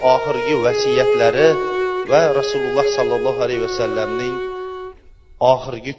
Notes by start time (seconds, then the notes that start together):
0.00 A#4
0.68 G#4
1.35 F#4
2.08 G#4
3.51 F#4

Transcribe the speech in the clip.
oxirgi vasiyatlari va rasululloh sollallohu alayhi vasallamning oxirgi